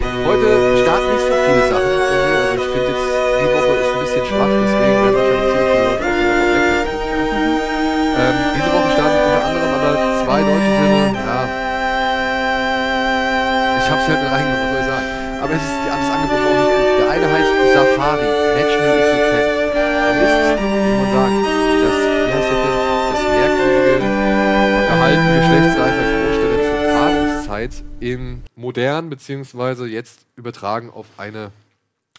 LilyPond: <<
  \new Staff \with { instrumentName = "violin" } { \time 4/4 \tempo 4 = 70 dis''4. e''8 fis''4 dis''4~ | dis''4 d''4 dis''4 f''4 | g''1 | ais''4 g''2.~ |
g''2 a''2 | g''4 fis''2 g''4 | ais''2 a''2 | g''2. fis''4 | }
  \new Staff \with { instrumentName = "violin" } { \time 4/4 b'2 cis''4 b'4~ | b'2 c''4 ais'4~ | ais'2 d''4 dis''4 | d''4 e''2.~ |
e''2. d''4 | ais'8 c''8 d''2.~ | d''4 dis''2 d''8 c''8 | b'2 a'2 | }
  \new Staff \with { instrumentName = "viola" } { \time 4/4 fis'1~ | fis'4 g'2 f'4 | dis'2 d'4 g'4~ | g'1~ |
g'2. fis'4 | g'4 a'2 d'4 | g'2. fis'4 | d'4 e'2 d'4 | }
  \new Staff \with { instrumentName = "cello" } { \time 4/4 b,4 b4 ais4 b4~ | b4 g4 c'4 d'4 | dis'4. d'8 c'8 b8 c'4 | g4 c'2.~ |
c'2 cis'4 d'8 dis'8~ | dis'4 d'2 ais8 a8 | g4 dis'8 d'8 c'4 d'4 | g4 e4 cis'4 d'4 | }
>>